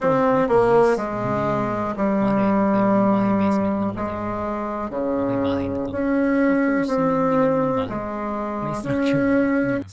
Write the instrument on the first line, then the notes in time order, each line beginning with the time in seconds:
bassoon
0.00 C4
0.48 A#3
0.97 G#3
1.96 G3
3.96 G#3
4.90 C#3
5.92 C#4
6.87 C4
7.89 G#3
8.83 C#4